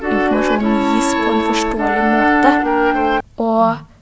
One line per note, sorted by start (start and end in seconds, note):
0.00 0.59 D4
0.00 0.59 F#4
0.00 0.29 A4
0.00 0.31 F#5
0.31 0.59 B4
0.31 0.60 G#5
0.59 1.16 C#4
0.59 1.76 E4
0.59 1.75 C#5
0.59 1.77 A5
1.16 1.75 A3
1.76 2.63 D4
1.76 3.20 D4
1.76 2.65 A4
1.76 2.64 F#5
2.63 2.92 A#3
2.63 2.94 A#4
2.63 3.20 G5
2.93 3.20 A3
2.93 3.20 C5